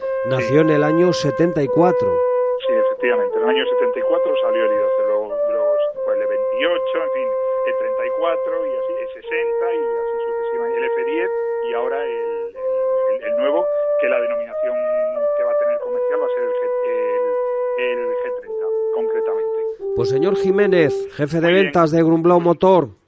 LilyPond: \new Staff \with { instrumentName = "horn" } { \time 4/4 \tempo 4 = 91 c''2~ c''8 b'4. | c''8 b'8 a'8 b'8 c''2 | d''4 c''2.~ | c''2 ais'2~ |
ais'2. c''4 | d''2 dis''4 d''4 | b'1 | a'2 g'2 | }